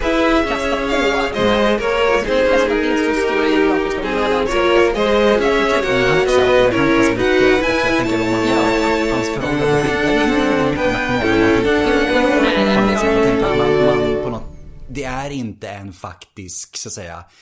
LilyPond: <<
  \new Staff \with { instrumentName = "violin" } { \time 4/4 \tempo 4 = 134 e''2 f''4 dis''4 | cis''4 c''4 ais'2~ | ais'4 gis'4 cis''4 dis''4 | e''4 fis''4 dis''4 cis''4 |
fis''4 gis''4 a''2~ | a''4 fis''2. | g''2 fis''2 | e''2 d''2 | }
  \new Staff \with { instrumentName = "violin" } { \time 4/4 b'4 cis''2 c''4 | ais'4 gis'2 g'4~ | g'4 gis'4 ais'4 c''4 | cis''2 b'4 ais'4 |
b'2 cis''2~ | cis''4 a'2. | b'4 a'2 b'4~ | b'4 a'2. | }
  \new Staff \with { instrumentName = "viola" } { \time 4/4 gis'1~ | gis'8 g'16 f'16 dis'2.~ | dis'2 f'4 gis'4~ | gis'4 fis'2 e'4 |
fis'4 e'2.~ | e'4 d'2.~ | d'4 e'4 d'2~ | d'4 cis'4 fis'2 | }
  \new Staff \with { instrumentName = "cello" } { \time 4/4 e'4 cis'2 gis4 | ais4 c'8 cis'8 dis'2~ | dis'4 c'4 ais4 gis4 | cis'4 ais4 b4 cis'4 |
dis'4 e'4 a2~ | a4 d4 d'4 c'4 | b4 cis'4 d'8 cis'8 b8 a8 | g4 a4 d2 | }
>>